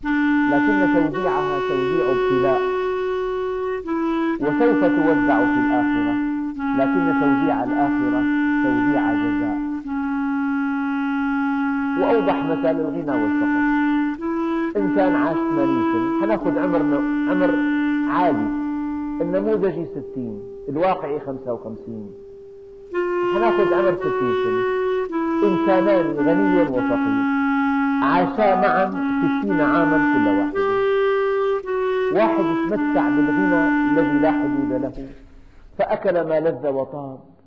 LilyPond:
\new Staff \with { instrumentName = "clarinet" } { \time 4/4 \tempo 4 = 55 d'4 fis'2~ fis'8 e'8 | d'2 cis'4 d'4~ | d'4 cis'2. | d'4 e'8 d'8 e'4 d'4~ |
d'2 g'2~ | g'4 f'4 fis'4 e'4 | d'8 cis'4. b8 cis'8 d'4 | g'4 fis'8 e'8 d'2 | }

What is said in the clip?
لكن توزيعها توزيع ابتلاء وسوف توزع في الآخرة لكن توزيع الآخرة توزيع جزاء. وأوضح مثال الغنى والفقر. إنسان عاش 80 سنة حناخذ عمر عمر عالي. النموذجي 60 الواقعي 55 حناخذ عمر 60 سنة. إنسانان غني وفقير. عاشا معا ستين عاما كل واحد. واحد تمتع بالغنى الذي لا حدود له فأكل ما لذ وطاب